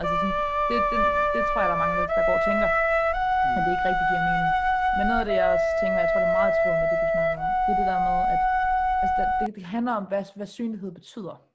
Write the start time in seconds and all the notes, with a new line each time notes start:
0.02 D5
2.08 E5
3.13 F#5
5.26 E5
7.36 F#5